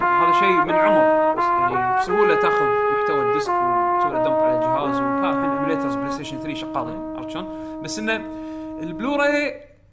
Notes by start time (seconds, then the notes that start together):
0.00 F4
0.68 D#4
1.36 F4
1.72 F#4
2.08 G#4
3.45 F4
4.12 D#4
4.83 C#4
6.20 D#4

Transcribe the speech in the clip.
هذا شيء من العمر. يعني بسهولة تأخذ محتوى ال disc وتسوي له dump على الجهاز. وكان الحين emulators PlayStation 3 شغالين عرفت شلون؟ بس إنه ال Blu-ray